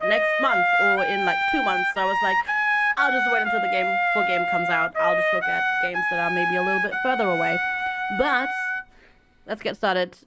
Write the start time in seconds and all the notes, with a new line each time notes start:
0.00 D#5
0.48 F5
0.97 G5
1.95 A#5
2.46 G#5
2.96 F#5
3.45 F5
4.94 D#5
5.41 F#5
5.93 G#5
6.90 F#5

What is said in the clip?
next month or in like two months. So I was like, I'll just wait until the game full game comes out. I'll just look at games that are maybe a little bit further away. But let's get started.